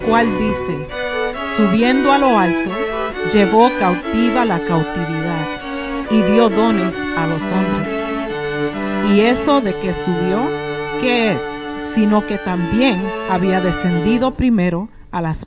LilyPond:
<<
  \new Staff \with { instrumentName = "violin" } { \time 4/4 \tempo 4 = 134 b'2 fis''4 e''4 | fis''4 gis''4 e''4 fis''4 | g''4 e''4 fis''2~ | fis''4. d''4 e''4 fis''8~ |
fis''8 e''2 fis''4 e''8~ | e''4. fis''2~ fis''8~ | fis''2.~ fis''8 g''8 | a''2 fis''2 | }
  \new Staff \with { instrumentName = "violin" } { \time 4/4 fis'2 d''4 cis''4 | b'2 cis''8 b'8 a'4 | b'4 a'2. | b'8 cis''4 b'4 a'8 g'8 fis'8~ |
fis'8 b'4 a'2 b'8~ | b'8 a'2.~ a'8~ | a'1~ | a'4 cis''4 d''4 a'4 | }
  \new Staff \with { instrumentName = "viola" } { \time 4/4 d'4 fis'4 b'8 a'8 gis'4 | fis'4 e'4 a'8 g'8 fis'8 e'8 | d'4 e'4 d'2~ | d'8 cis'4 fis'4 e'4 d'8~ |
d'4. cis'4 d'4.~ | d'8 cis'4 d'2~ d'8~ | d'1 | e'4 a'2 d'4 | }
  \new Staff \with { instrumentName = "cello" } { \time 4/4 b,2 b4 cis'4 | dis'4 e'4 a4 d'8 cis'8 | b4 cis'4 d'2~ | d'8 ais4 b4 cis'4 d'8~ |
d'8 g4 a4 d4 g8~ | g8 a4 d2~ d8~ | d2 d'2 | cis'4 a4 d'4 d4 | }
>>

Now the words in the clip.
cual dice, subiendo a lo alto, llevó cautiva la cautividad y dio dones a los hombres. Y eso de que subió, ¿qué es? Sino que también había descendido primero a las